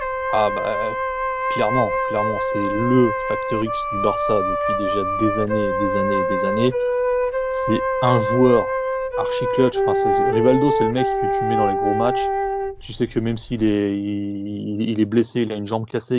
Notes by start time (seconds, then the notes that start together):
0.00 C5
3.64 D5
5.48 C5
6.70 B4
7.31 C5
9.10 B4
9.72 G4
10.32 A4
10.95 G4